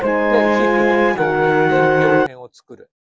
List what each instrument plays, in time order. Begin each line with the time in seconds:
0.00 cello G#3, horn D#4, saxophone C5, clarinet G#5
0.58 horn F4
1.15 cello D#3, horn F#4, saxophone A#4, clarinet F#5
1.70 saxophone C5